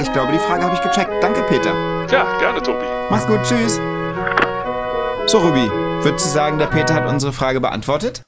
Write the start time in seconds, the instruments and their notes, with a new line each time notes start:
0.00 tuba C4, trombone D#4, oboe D#5, flute G#5
0.30 tuba G#3
0.54 tuba C#4, trombone F4, oboe C#5, flute F5
0.82 trombone F#4
1.05 tuba G#3, trombone G#4, oboe B4, flute D#5
1.34 tuba F#3
1.57 tuba E3, flute C#5
2.07 tuba F#3, trombone F#4, oboe A#4
2.58 tuba B3, oboe B4, flute D#5
3.11 tuba B2
3.61 tuba E3, trombone G#4, flute C#5
4.14 tuba F#3, trombone F#4, oboe A#4
4.64 tuba B3, oboe B4, flute D#5
4.91 tuba A#3
5.16 tuba G#3, trombone E4, flute E5
5.40 tuba F#3, trombone F#4, flute D#5
5.67 tuba E3, trombone G#4, flute C#5
6.18 tuba F#3, trombone F#4
6.45 oboe A#4
6.57 trombone E4
6.68 tuba B2, trombone D#4, oboe F#4, flute B4